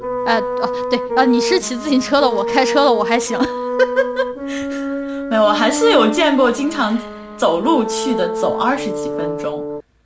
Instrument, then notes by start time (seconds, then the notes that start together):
bassoon
0.00 B3
1.08 A#3
1.60 G#3
2.18 A#3
3.25 B3
4.34 C#4
5.43 D4
6.52 G#3
7.60 A3
8.72 D3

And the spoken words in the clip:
哎，哦，对啊，你是骑自行车的，我开车的，我还行。没有，我还是有见过经常走路去的，走二十几分钟，